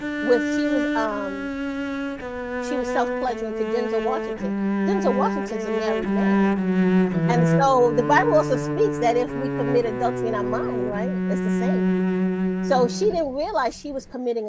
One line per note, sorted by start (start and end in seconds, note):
0.00 1.09 D4
1.09 2.18 C#4
2.20 3.26 B3
3.26 4.35 A3
4.39 5.48 G3
5.48 6.02 A3
6.04 6.57 G3
6.57 7.11 F#3
7.13 7.65 E3
7.65 9.27 D3
9.27 9.81 C#3
9.83 10.92 B2
10.92 13.10 F#3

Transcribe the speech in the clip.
with she was um she was self-pleasuring to Denzel Washington. Denzel Washington's a married man. Mm-hmm. And so the Bible also speaks that if we commit adultery in our mind, right, it's the same. So mm-hmm. she didn't realize she was committing